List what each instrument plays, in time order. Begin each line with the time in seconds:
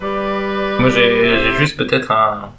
0.00 bassoon G3, clarinet G4, oboe B4, flute D5
1.21 bassoon C3, flute E5
1.28 oboe C5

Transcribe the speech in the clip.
Moi, j'ai juste peut-être